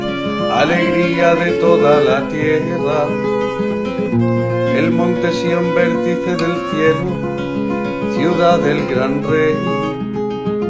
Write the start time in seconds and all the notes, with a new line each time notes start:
0.00 D5
0.74 C5
1.11 B4
1.45 A4
2.19 B4
4.19 C5
4.91 B4
6.33 C#5
7.07 B4
9.21 C#5